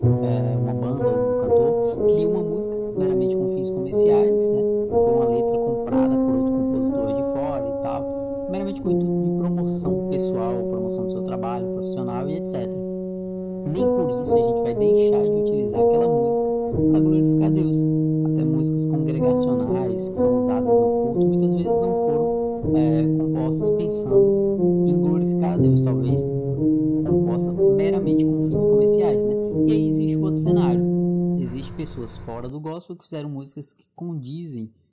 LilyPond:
\new Staff \with { instrumentName = "tuba" } { \time 4/4 \tempo 4 = 61 b,4 b8 ais8 gis4 fis4 | gis4 ais4 c'4 cis'4~ | cis'4 f4 fis2~ | fis2 b8 ais8 gis4 |
ais4 dis2~ dis8 b8 | fis8 b8 ais8 f8 ais4 dis4 | gis8 g8 f4 c8 cis8 dis8 f8 | g8 dis8 gis4 dis4 f4 | }